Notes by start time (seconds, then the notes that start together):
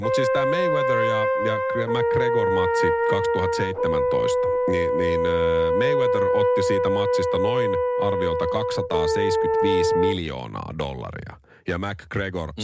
0.01 C5
1.87 A#4
3.76 B4
8.90 A4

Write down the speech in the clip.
Mutta siis tämä Mayweather ja, ja McGregor-matsi 2017, niin, niin äh, Mayweather otti siitä matsista noin arviolta 275 miljoonaa dollaria ja McGregor mm.